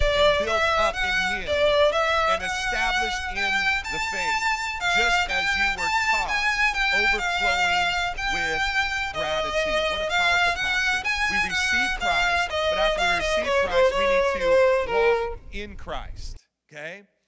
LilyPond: \new Staff \with { instrumentName = "violin" } { \time 4/4 \tempo 4 = 125 d''4 e''4 fis''4 d''4 | e''4 fis''2 g''4 | a''2 f''4 g''4 | a''4 gis''4 g''4 f''4~ |
f''4 g''2 dis''4~ | dis''4 f''4 fis''4 gis''4 | fis''4 f''4 dis''4 f''8 dis''8 | cis''8 c''8 cis''4 c''4 ais'4 | }